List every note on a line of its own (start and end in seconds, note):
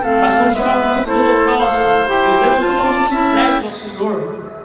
0.00 0.52 A3
0.00 0.53 C4
0.00 0.51 A4
0.00 0.54 F5
0.52 1.03 G#3
0.52 1.05 B3
0.52 1.07 B4
0.52 1.05 E5
1.04 2.07 A3
1.04 1.55 E4
1.04 1.58 A4
1.04 1.57 C5
1.55 2.06 A4
1.55 2.83 C5
1.55 2.08 F5
2.06 2.58 E4
2.06 2.58 G4
2.06 2.60 G5
2.58 3.10 F4
2.58 3.36 A5
2.83 3.09 D5
3.10 3.61 C#4
3.10 3.62 E4
3.10 3.62 E5
3.36 3.62 G5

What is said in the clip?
mas quando chegava o momento do holocausto, eles eram totalmente entregues ao Senhor.